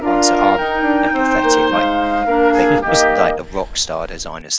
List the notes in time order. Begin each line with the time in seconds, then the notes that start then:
0.00 D4 F4 A#4 F5
0.57 D#4 G5
0.81 D4
1.12 C4 C5
1.42 A#3
1.70 G#3 F5
2.25 A#3 D4 A#4
2.53 G#4
2.81 D#3 A#3 G4 D#5